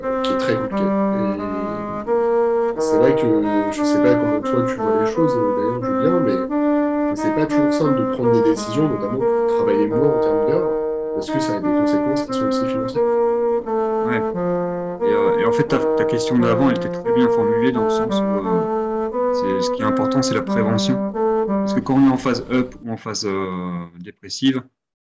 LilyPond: \new Staff \with { instrumentName = "bassoon" } { \time 4/4 \tempo 4 = 88 c'4 g4 gis4 ais4 | dis4 dis'8 d'4 c'8 a8 b8~ | b8 c'4 d'4 dis'8 d'8 c'8 | ais8 gis4 ais4 dis4.~ |
dis8 dis'8 d'4 c'4 ais4 | a4 f4 ais4 dis4 | f4 ais4 a8 g8 a4 | b4 c'4 g4 a8 g8 | }